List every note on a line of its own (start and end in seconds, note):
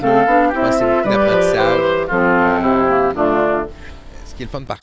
0.00 0.25 A3
0.00 0.26 C4
0.00 0.48 A4
0.00 0.52 F5
0.25 0.51 B3
0.25 0.53 D4
0.48 1.04 C4
0.48 0.78 E4
0.48 0.74 G4
0.55 1.05 E5
0.78 1.04 F4
0.78 1.02 A4
1.02 1.30 G3
1.02 2.10 G4
1.02 1.54 B4
1.02 1.57 D5
1.30 1.56 F3
1.56 2.08 E3
1.56 1.80 C5
1.56 2.07 C5
1.80 2.06 B4
2.07 2.60 F3
2.07 2.86 C4
2.07 2.59 F4
2.07 2.62 A4
2.60 3.12 C3
2.60 3.13 E4
2.60 3.14 G4
2.86 3.12 A#3
3.14 3.66 D3
3.14 3.67 A3
3.14 3.67 D4
3.14 3.67 F4